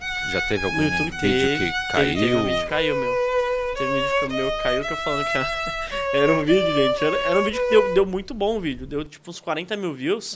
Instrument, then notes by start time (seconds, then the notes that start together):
violin
0.00 F#5
0.55 G#5
1.11 F#5
2.15 D#5
2.70 B4
3.75 C#5
4.30 D#5
4.82 E5
5.90 C#5
6.47 D5
6.97 C#5
7.51 B4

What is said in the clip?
já teve algum vídeo teve, que caiu? Teve, teve um vídeo que caiu, meu. Teve um vídeo que o meu caiu que eu falando que era um vídeo, gente. Era, era um vídeo que deu, deu muito bom o vídeo. Deu tipo uns 40 mil views.